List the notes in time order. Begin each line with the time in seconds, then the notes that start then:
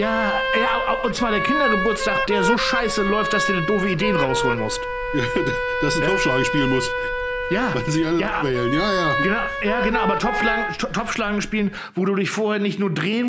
0.00 C5
1.17 C#5
1.99 C5
2.28 A#4
2.57 C5
2.82 C#5
4.00 B4
4.27 A#4
4.56 B4
8.53 C#5
9.65 B4
9.91 A4
10.22 G#4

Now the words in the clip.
ja, ja, und zwar der Kindergeburtstag, der so scheiße läuft, dass du dir doofe Ideen rausholen musst. Ja. Dass du Topfschlagen spielen musst. Ja. Weil sie alle ja. abwählen. Ja, ja. Genau, ja, genau, aber Topfschlagen, To- Topfschlagen spielen, wo du dich vorher nicht nur drehen